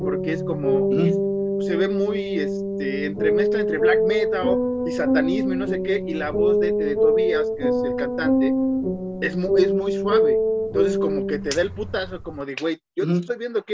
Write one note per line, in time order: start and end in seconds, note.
0.00 0.62 F#3
0.62 3.14 G3
3.17 3.78 G#3
3.78 4.41 A3
4.42 5.04 B3
5.04 5.65 C4
5.65 6.28 F#3
6.32 6.95 G#3
6.95 7.58 A3
7.61 8.23 B3
8.23 8.82 C4
8.82 9.46 F#3
9.47 10.08 G3
10.08 10.71 A3
10.73 11.36 G3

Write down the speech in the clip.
Porque es como, se ve muy este, entremezcla entre black metal y satanismo y no sé qué, y la voz de, de Tobías, que es el cantante, es, mu- es muy suave. Entonces, como que te da el putazo, como de, güey, yo te estoy viendo que